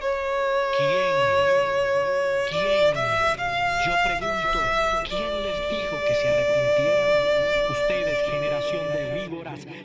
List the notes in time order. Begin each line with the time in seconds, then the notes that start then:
0.00 C#5
2.52 D5
2.95 E5
3.37 F5
4.21 E5
5.09 D5